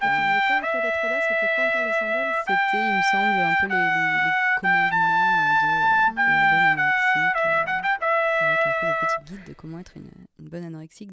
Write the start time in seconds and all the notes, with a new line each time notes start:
0.00 G5
0.62 E5
2.46 G5
3.69 F#5
4.62 G5
4.91 A5
6.16 G5
6.77 F#5
7.34 E5
7.66 F#5
7.82 G5
8.00 E5